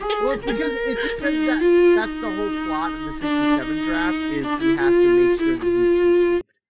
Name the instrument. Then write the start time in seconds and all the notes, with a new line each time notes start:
viola
0.00 G#4
0.42 A#4
1.20 D#4
1.60 F4
2.00 D#4
3.21 D4
3.61 D#4
4.43 D4
4.60 E4
4.78 F4
5.39 E4
5.61 F4